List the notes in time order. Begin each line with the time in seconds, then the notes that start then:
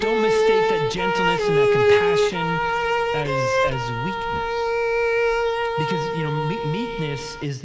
0.00 A4
0.96 A#4
1.38 G#4
2.32 A#4
3.26 C5
3.71 A#4